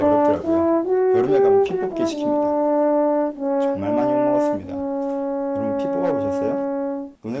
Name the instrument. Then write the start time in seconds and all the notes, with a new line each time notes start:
horn
0.00 D4
0.43 E4
0.84 F#4
1.26 G4
1.69 F#4
1.91 E4
2.11 D4
3.35 C#4
3.77 D4
4.62 C#4